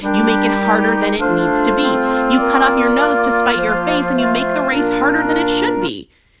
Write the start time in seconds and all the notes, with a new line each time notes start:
0.00 G3 D4 G4 A#4
0.61 D#4
1.16 A3 D4 F4 C5
1.77 C4
2.35 A#3 D5
2.96 A#3
3.55 F3 C5
4.13 A3
4.70 A#2 D4 A#4